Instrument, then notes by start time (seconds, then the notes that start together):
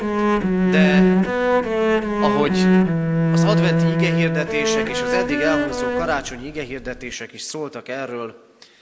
cello
0.00 G#3
0.42 F#3
1.25 B3
1.63 A3
2.02 G#3
2.49 F#3
2.86 E3
4.46 A3
4.88 B3
5.29 D4
5.69 B3